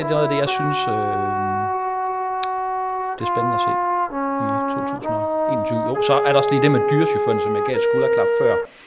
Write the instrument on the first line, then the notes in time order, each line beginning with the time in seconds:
trombone
0.00 E4
0.46 F#4
3.19 F4
4.10 C#4
5.03 D#4
5.94 G#4
7.73 A#4